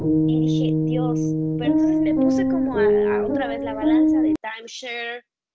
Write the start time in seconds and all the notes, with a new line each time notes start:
0.00 D#3
1.64 D#4
2.16 C4
2.74 G#3
3.28 C#4
3.81 D#4